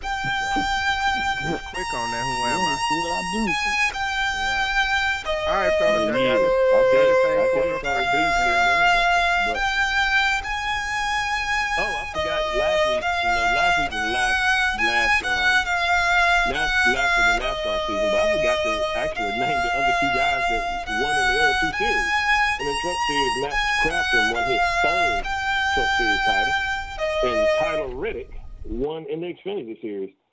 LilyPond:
\new Staff \with { instrumentName = "violin" } { \time 4/4 \tempo 4 = 69 g''2 ais''2 | gis''8 g''4. dis''4 c''4~ | c''4 f''2 g''4 | gis''2 dis''4 f''4 |
fis''4 gis''8 fis''8 f''4 fis''8 f''8 | dis''2 f''2 | fis''4 gis''4 ais''4 gis''8 fis''8 | f''4 g''2 dis''4 | }